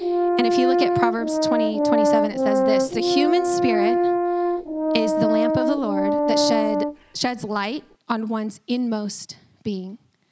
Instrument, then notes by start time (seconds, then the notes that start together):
horn
0.00 F4
1.18 D#4
1.73 D4
2.32 C4
2.91 F4
4.65 D#4
5.81 D4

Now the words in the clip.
And if you look at Proverbs 20, 27, it says this The human spirit is the lamp of the Lord that shed, sheds light on one's inmost being.